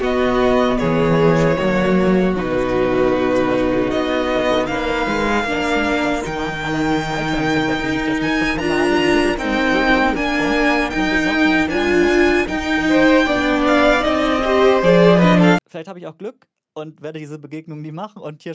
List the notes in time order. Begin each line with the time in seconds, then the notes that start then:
0.00 B3 F#4 D#5
0.78 E3 G#4 C#5
1.57 F#3 A#3 F#4
2.36 B2 D#4 B4
3.90 B3 D#5
4.66 A#3 B4 F5
5.06 G#3
5.43 A#3 D4 A#4
6.22 D#3 D#4 G5
7.79 D#4
8.21 G#5
8.58 D4 F4 A#5
9.37 C4 D#4 G5
10.14 A#3 D4 G#5
10.90 D#4 G5
11.67 D4 F4 G#5
12.46 D#4 G5
12.89 C5
13.25 B3 D4 D5
13.67 F5
13.99 D#4 D#5
14.05 C4
14.44 G4 C5
14.82 F3 G#4 D5
15.17 D4 B4 D#5
15.38 A4 F5